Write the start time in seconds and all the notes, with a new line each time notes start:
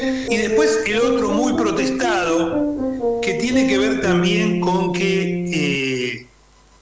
0.00 C4
0.27 A#3
0.47 A3
0.91 A#3
1.01 C4
1.27 D4
1.54 E4
1.76 C4
2.01 F4
2.25 E4
2.51 D4
2.77 C4
2.99 A#3
3.51 C4
4.02 F3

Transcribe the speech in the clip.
Y después el otro muy protestado, que tiene que ver también con que eh,